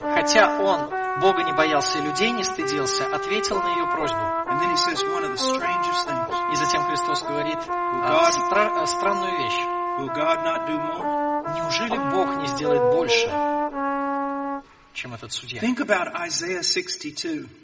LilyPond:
\new Staff \with { instrumentName = "trombone" } { \time 4/4 \tempo 4 = 131 d'2 fis'2~ | fis'4.~ fis'16 g'2 f'16~ | f'8. e'4 f'4 g'4 c'16~ | c'16 f'4 e'8 f'2 e'16~ |
e'8. f'2.~ f'16~ | f'2 e'2 | d'4 e'4 cis'4. b8~ | b8 ais8 d'4 cis'2 | }